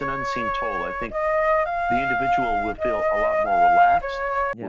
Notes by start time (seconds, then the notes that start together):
0.00 C#5
1.10 D#5
1.65 F5
2.78 D#5
3.45 F5
4.01 C#5